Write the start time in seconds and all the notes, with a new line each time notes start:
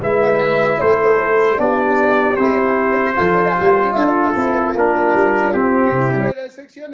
0.00 G#3 E4 B4 E5
0.79 A3 A4 C5
1.57 B3 D4 G4 D5
2.36 C4 E4 C5
3.15 F3 F4 A4
3.56 G3 G4
3.95 D4 F4 A4
4.35 C4 E4
4.75 A#3 D4 A#4
5.14 G3
5.53 C4 G4
5.90 C3 E4
6.13 G3